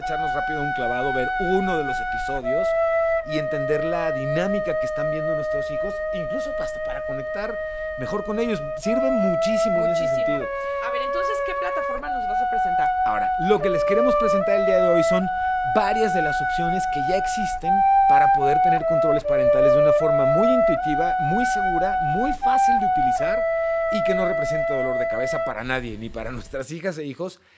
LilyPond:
\new Staff \with { instrumentName = "flute" } { \time 4/4 \tempo 4 = 75 fis''2. e''4 | dis''1~ | dis''2. e''4~ | e''4 cis''2 fis''4~ |
fis''4 d''4 e''4 fis''4~ | fis''2 g''4 fis''8 e''8 | d''4 e''4 fis''2 | g''8 fis''8 e''2. | }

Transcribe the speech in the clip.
echarnos rápido un clavado, ver uno de los episodios y entender la dinámica que están viendo nuestros hijos, incluso hasta para conectar mejor con ellos. Sirve muchísimo, en ese sentido. A ver, entonces, ¿qué plataforma nos vas a presentar? Ahora, lo que les queremos presentar el día de hoy son varias de las opciones que ya existen para poder tener controles parentales de una forma muy intuitiva, muy segura, muy fácil de utilizar y que no represente dolor de cabeza para nadie, ni para nuestras hijas e hijos,